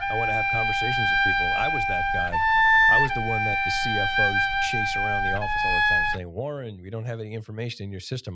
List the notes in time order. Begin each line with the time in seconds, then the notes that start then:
0.00 G5
2.32 A5
3.09 G5
5.40 G#5